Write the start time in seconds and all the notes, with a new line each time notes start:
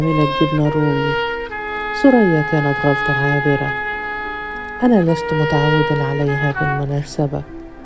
0.00 C5
0.64 A#4
1.49 G#4
5.07 A#4
6.26 G#4
6.54 F#4